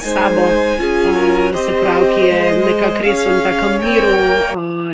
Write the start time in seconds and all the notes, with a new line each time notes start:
0.00 G#3 D#4 C5 G#5
0.78 C#4 F4 G#4
1.16 A#4
1.52 C4 G4 C5 D#5
2.29 G#3 G#4
3.03 C#4 C#5 F5
3.80 C4 A#4 G5
4.18 A#3